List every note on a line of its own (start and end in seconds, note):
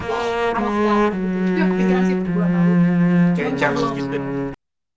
0.00 0.56 A#3
0.56 1.12 G#3
1.12 2.25 F#3
2.26 3.39 F3
3.39 4.52 C#3